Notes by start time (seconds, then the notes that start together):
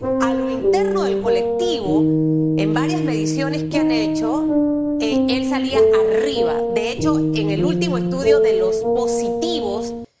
0.02 C4
0.62 G3
1.23 A#3
1.84 D#3
3.73 D#4
4.48 D4
5.10 C4
5.72 A3
6.35 A#3
6.98 D#3
7.56 F3
8.22 A3
8.82 A#3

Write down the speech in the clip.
a lo interno del colectivo, en varias mediciones que han hecho, eh, él salía arriba. De hecho, en el último estudio de los positivos,